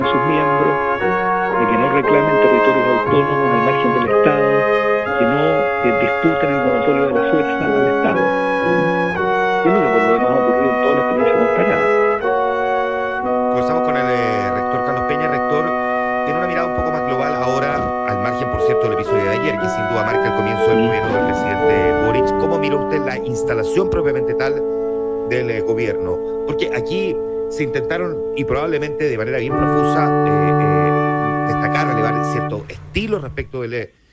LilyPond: <<
  \new Staff \with { instrumentName = "trumpet" } { \time 4/4 \tempo 4 = 59 cis''2 c''4 cis''4 | dis''4 f''2 fis''4 | gis''4 fis''8 e''8 dis''4 e''4 | fis''4 dis''2.~ |
dis''2~ dis''8. e''8 fis''8 g''16~ | g''8. fis''4 e''2~ e''16~ | e''1~ | e''4 d''2. | }
  \new Staff \with { instrumentName = "horn" } { \time 4/4 gis'4 ais'4 gis'2 | c''4 cis''2. | b'4 ais'4 b'2 | cis''4 b'2.~ |
b'1~ | b'2~ b'8. a'4~ a'16~ | a'1~ | a'1 | }
  \new Staff \with { instrumentName = "trombone" } { \time 4/4 f'4 fis'8 f'8 dis'4 f'4 | gis'2. cis'4~ | cis'4 fis'2 gis'4 | fis'1~ |
fis'2~ fis'8. e'4~ e'16~ | e'8. d'2 cis'4~ cis'16~ | cis'1~ | cis'4 fis'2. | }
  \new Staff \with { instrumentName = "tuba" } { \time 4/4 cis'4 fis4 gis4 cis4 | gis4 cis'4. b8 ais8 gis8 | fis8 f8 fis4 b4 ais8 gis8 | ais4 b2.~ |
b2~ b16 a8 g8 fis8 g16~ | g16 a8 b8 a8 g4 a4~ a16~ | a1~ | a4 d2. | }
>>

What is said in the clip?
a sus miembros, de que no reclamen territorios autónomos al margen del Estado, que no eh, disputen el monopolio de la fuerza al Estado. ¿no? es lo que por lo demás ha ocurrido en toda la experiencia comparada. Comenzamos con el eh, rector Carlos Peña. Rector, tiene una mirada un poco más global ahora, al margen, por cierto, del episodio de ayer, que sin duda marca el comienzo del gobierno del presidente Boric. ¿Cómo mira usted la instalación propiamente tal del eh, gobierno? Porque aquí se intentaron, y probablemente de manera bien profusa, eh, eh, destacar, relevar cierto estilo respecto del,